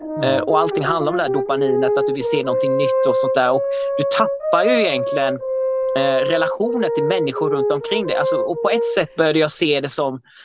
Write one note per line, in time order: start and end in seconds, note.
0.00 0.48 D#4
0.48 0.70 G#4
0.70 0.82 G4
0.84 0.97 F#4
0.99 1.23 F4
1.24 1.45 G4
1.45 2.18 G#4
2.20 2.43 A#4
2.43 3.41 C5
3.42 4.40 C#5
4.40 4.88 D#5
4.88 5.37 C#5
5.39 6.60 C5
6.60 7.32 A#4
7.32 7.80 G#4
7.80 8.03 A#4
8.03 8.52 C5
8.53 9.01 A#4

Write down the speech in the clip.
Mm. Och allting handlar om det här dopaminet, att du vill se någonting nytt och sånt där. Och du tappar ju egentligen relationer till människor runt omkring dig. Alltså, och på ett sätt började jag se det som,